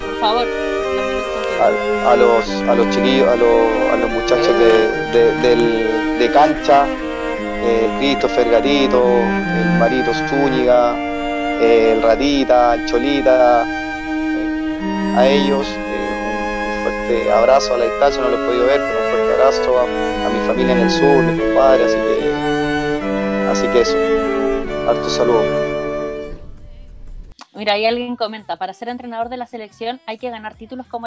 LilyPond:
<<
  \new Staff \with { instrumentName = "violin" } { \time 4/4 \tempo 4 = 73 dis''2 f''4 g''4~ | g''1~ | g''4 f''2 g''4~ | g''4 f''2 g''4~ |
g''2 ais''4 gis''4~ | gis''4 dis''4 e''2 | fis''4 gis''4 cis''4 fis''4 | e''2 d''2 | }
  \new Staff \with { instrumentName = "violin" } { \time 4/4 ais'4 c''2 b'4 | c''4 d''4 ais'2 | c''2 ais'2~ | ais'1~ |
ais'2. c''4~ | c''2 cis''2 | b'2 a'2 | b'4 a'8 g'8 fis'2 | }
  \new Staff \with { instrumentName = "viola" } { \time 4/4 g'2 gis'4 d'4 | dis'4 f'4 dis'2~ | dis'2 d'4 dis'4~ | dis'4 d'2 dis'4~ |
dis'1~ | dis'4 gis'2 a'4 | dis'4 e'2 d'4~ | d'4 cis'4 a2 | }
  \new Staff \with { instrumentName = "cello" } { \time 4/4 dis'8 d'8 c'8 ais8 gis4 g4 | c'4 ais4 dis4 dis'8 d'8 | c'8 ais8 gis4 ais8 gis8 g8 f8 | dis4 ais2 dis'4~ |
dis'2 g4 gis4~ | gis2 cis'4 a8 b8 | a8 gis8 fis8 e8 a4 d4 | g4 a4 d2 | }
>>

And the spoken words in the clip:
Por favor, los minutos son tuyos. a, a los, a los chiquillos, a los, a los muchachos de, de, del- de cancha, eh, el Christopher Gatito, el Marito Zúñiga, eh, el Ratita, el Cholita, eh, a ellos eh, un, un fuerte abrazo a la distancia, no los he podido ver, pero un fuerte abrazo a, a mi familia en el sur, mis compadres, así que, así que eso, harto saludos. Mira, ahí alguien comenta, para ser entrenador de la selección hay que ganar títulos como